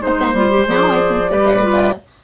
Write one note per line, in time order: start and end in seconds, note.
0.00 0.32 G#3
0.00 0.32 D#4
0.00 0.65 C5
0.00 1.31 C5
0.33 0.65 G3
0.33 0.50 F4
0.50 0.66 G4
0.67 1.32 F3
0.67 1.28 G#4
0.67 1.93 D5
1.28 1.93 G3
1.28 1.60 G4
1.28 1.93 B4
1.61 1.93 F4